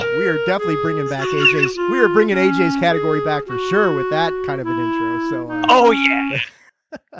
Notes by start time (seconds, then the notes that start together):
0.00 A#4
0.56 G#4
1.17 F#4
1.74 F4
2.29 C#4
2.87 G#4
3.46 F#4
4.61 E4
5.46 D#4
5.78 C#4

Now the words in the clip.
are, we are definitely bringing back AJ's. We are bringing AJ's category back for sure with that kind of an intro. So, uh, Oh yeah.